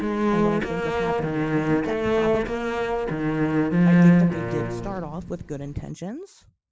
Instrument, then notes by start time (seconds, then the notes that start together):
cello
0.00 G#3
0.63 A#3
1.22 D#3
1.85 A3
2.46 A#3
3.10 D#3
3.71 F3
4.29 A#2